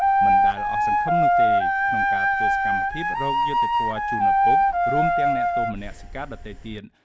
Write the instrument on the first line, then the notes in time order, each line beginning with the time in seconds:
flute
0.00 G5
0.55 G#5
1.07 F5
1.59 G5
2.90 G#5
3.14 A#5
3.94 G#5
4.20 G5
4.72 F5